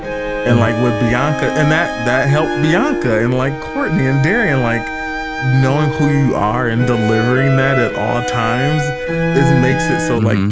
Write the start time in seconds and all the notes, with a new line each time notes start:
0.00 G#3 D#4 C5 G#5
0.57 D5
1.12 C4 D#5
2.26 D4 F4 A#4
3.37 D#4
3.44 G5
5.68 D#3
6.76 G#3 B4 F#5
7.35 E5
7.93 B3 F#5
9.07 E3 E4 G#5
9.65 D#4